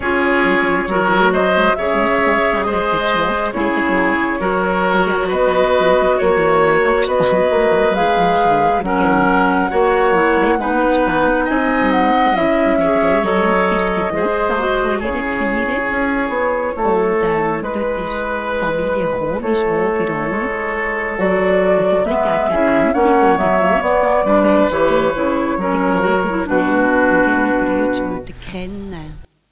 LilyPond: <<
  \new Staff \with { instrumentName = "flute" } { \time 4/4 \tempo 4 = 68 cis''4. dis''8 e''4 dis''4 | cis''2 dis''4 cis''4 | dis''4 f''4 fis''2~ | fis''4 gis''8 fis''8 e''4 dis''4~ |
dis''4 cis''2. | b'2 cis''2 | d''4 e''4 fis''8 e''8 d''4 | cis''2 b'2 | }
  \new Staff \with { instrumentName = "oboe" } { \time 4/4 gis'4 ais'8 c''8 cis''4 c''4 | gis'4 ais'4 b'4 cis''4 | b'2 ais'4 cis''4 | b'4 dis''4. cis''4. |
c''4 gis'2 a'4 | b'2 a'2~ | a'4 b'8 gis'8 cis''4. b'8~ | b'4 ais'4 fis'2 | }
  \new Staff \with { instrumentName = "clarinet" } { \time 4/4 f'4 fis'4 gis'2 | e'4 fis'2.~ | fis'4 gis'4 cis'4 fis'8 e'8 | dis'2 e'8 gis'8 a'4 |
gis'8 fis'8 e'2.~ | e'1 | fis'4 b8 e'8 cis'8 b16 ais16 b8 d'8 | g'8 e'8 cis'8 fis'16 e'16 d'2 | }
  \new Staff \with { instrumentName = "bassoon" } { \time 4/4 cis'4 fis4 cis4 gis4 | cis4 fis4 b4 ais4 | b8 ais8 gis4 fis4 ais4 | b4 c'4 cis'4 fis4 |
gis4 cis4 cis'8 b8 a4 | gis2 a4 gis4 | fis4 gis8 cis'8 ais8 fis8 b8 g8 | e8 cis8 fis4 b,2 | }
>>